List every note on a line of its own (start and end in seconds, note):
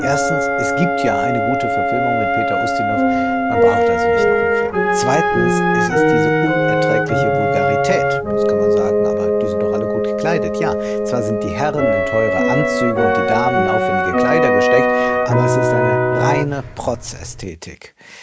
0.00 2.95 C#4
0.00 3.52 G#4
0.00 6.46 C#5
0.00 4.72 F5
2.95 3.54 C4
3.52 4.14 A#3
3.52 4.70 A#4
4.15 4.72 G#3
4.72 5.31 F#3
4.72 5.90 G#4
4.72 5.89 G#5
5.33 5.90 F3
5.89 7.08 D#3
5.89 6.49 A#4
5.89 7.07 F#5
6.46 12.95 G#4
6.46 7.05 C5
7.06 8.23 C#3
7.06 8.24 C#5
7.06 8.25 F5
8.23 11.76 G#3
8.23 11.77 C5
8.23 11.76 D#5
11.76 12.37 C#4
11.76 14.12 C#5
11.76 12.94 E5
12.37 12.95 B3
12.95 13.54 A#3
12.95 15.29 F#4
12.95 14.12 F#5
13.54 14.12 F#3
14.12 15.27 B3
14.12 15.30 B4
14.12 15.30 D#5
15.27 16.45 B2
15.27 16.46 D#4
15.27 16.48 F#4
15.27 16.49 B4